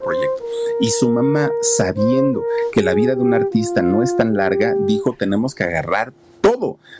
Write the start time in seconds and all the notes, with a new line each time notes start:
0.00 C5
0.40 A#4
1.95 C5
2.33 A#4
2.73 G#4
3.12 G4
3.50 F4
4.29 G4